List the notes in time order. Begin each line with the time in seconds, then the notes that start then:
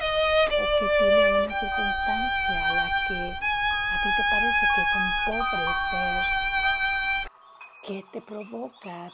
0.00 D#5
0.50 D5
1.49 G5
3.40 G#5
5.31 G5